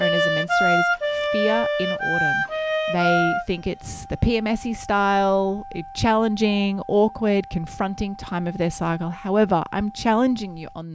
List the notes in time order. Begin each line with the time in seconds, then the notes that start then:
0.00 D5
0.48 F5
1.00 D5
1.98 G5
2.48 D#5
2.97 F5
3.43 G5